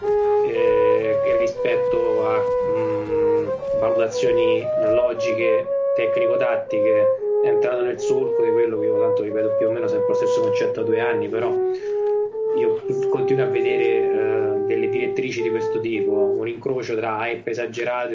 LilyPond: \new Staff \with { instrumentName = "horn" } { \time 4/4 \tempo 4 = 117 gis'4 b'4 cis''4 b'4~ | b'2 ais'8. c''16 cis''4 | b'4 dis''4 cis''8 c''8 cis''4~ | cis''4 c''4 gis'4 fis'8 gis'8 |
ais'4 b'4 cis''4 b'4~ | b'4 ais'4 fis'4 gis'4 | a'4 g'2.~ | g'2 a'4 g'4 | }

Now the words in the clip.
eh, rispetto a mh, mm, valutazioni logiche, tecnico-tattiche, è entrato nel solco di quello che io tanto ripeto più o meno sempre lo stesso concetto a due anni, però io continuo a vedere uh, delle direttrici di questo tipo, un incrocio tra hype esagerato